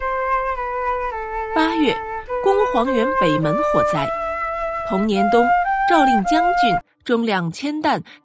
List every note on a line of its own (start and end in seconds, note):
0.00 0.56 C5
0.56 1.11 B4
1.11 2.24 A4
2.27 2.84 B4
2.85 3.41 C5
3.42 3.94 D5
3.94 5.08 E5
5.14 5.64 F5
5.64 6.21 G5
6.23 6.80 F5